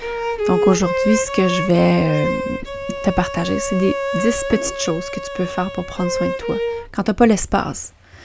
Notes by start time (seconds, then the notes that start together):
0.00 A#4
0.38 G#4
0.81 C5
1.26 C#5
1.73 C5
2.64 C#5
5.97 C5
6.40 A#4